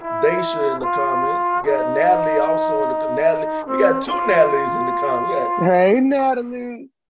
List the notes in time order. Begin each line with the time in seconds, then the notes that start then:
0.00 E4
0.83 F4
1.64 D#4
3.66 C4
4.08 F4